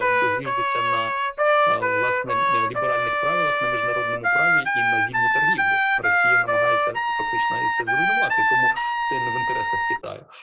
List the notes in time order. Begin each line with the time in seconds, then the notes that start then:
0.00 B4
0.45 C#5
1.37 D5
1.80 B4
2.27 C#5
2.74 D5
4.23 F5
4.64 G5
5.12 A5
5.57 G5
6.02 F5
6.46 D5
6.94 A#5
7.86 G5
8.29 A5
8.75 A#5